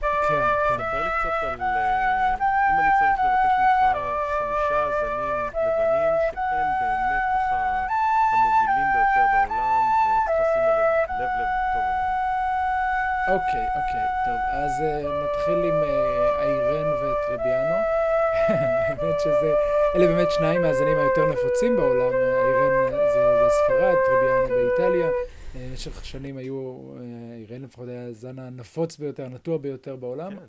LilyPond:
\new Staff \with { instrumentName = "flute" } { \time 4/4 \tempo 4 = 76 d''4 e''4 fis''4 g''4 | fis''4 d''2 e''4 | fis''2 a''4 g''4 | a''4 e''4 fis''2~ |
fis''2. d''4~ | d''2 e''2 | d''2 c''4 b'4 | c''4 d''4 c''4 b'4 | }